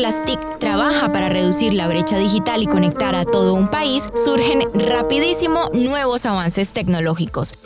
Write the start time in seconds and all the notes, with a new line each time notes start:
0.00 D#4
0.59 D4
1.75 D#4
2.63 D4
2.94 C4
3.25 A#3
3.52 G#3
4.11 A#3
4.71 D#3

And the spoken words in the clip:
las TIC trabaja para reducir la brecha digital y conectar a todo un país, surgen rapidísimo nuevos avances tecnológicos.